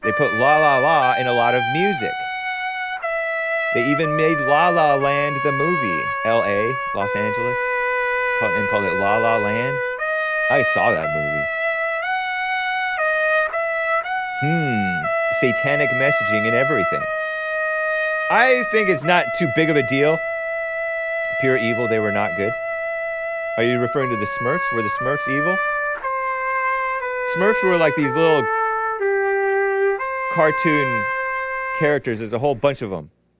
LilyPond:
\new Staff \with { instrumentName = "trumpet" } { \time 4/4 \tempo 4 = 60 d''4 g''4 fis''4 e''4 | d''4 cis''2 b'4~ | b'2 dis''4 e''4 | fis''4 dis''8 e''8 fis''4 e''4~ |
e''4 dis''2 e''4~ | e''1 | cis''4 d''4 c''4 b'4 | a'4 g'4 c''2 | }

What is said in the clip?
They put la la la in a lot of music. They even made La La Land the movie, L.A., Los Angeles, and called it La La Land. I saw that movie. Hmm, satanic messaging and everything. I think it's not too big of a deal. Pure evil, they were not good. Are you referring to the Smurfs? Were the Smurfs evil? Smurfs were like these little cartoon characters. There's a whole bunch of them.